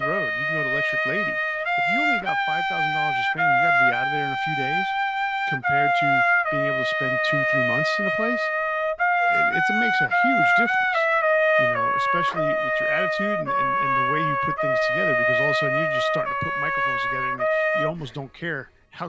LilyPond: \new Staff \with { instrumentName = "trumpet" } { \time 4/4 \tempo 4 = 107 dis''2. f''4 | g''2 f''4 g''4~ | g''2 f''4. dis''8~ | dis''1 |
f''4 fis''4 f''4 fis''8 e''8 | dis''4 cis''4 dis''2 | cis''2 dis''2~ | dis''4 cis''2 dis''4 | }